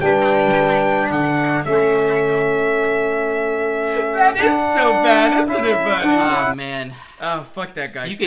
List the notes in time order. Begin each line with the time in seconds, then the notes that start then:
0.00 G3 D4 B4 G5
1.10 D3 A4 F#5
1.64 A3 C#4 E5
4.37 D4 F#5
5.47 C#4 E4 E5
5.99 D4 F#5
6.27 C#4 E4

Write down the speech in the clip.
they're not even like really trad life. Such Like, dumb. That is so bad, isn't it, buddy? Oh man, oh, fuck that guy you too.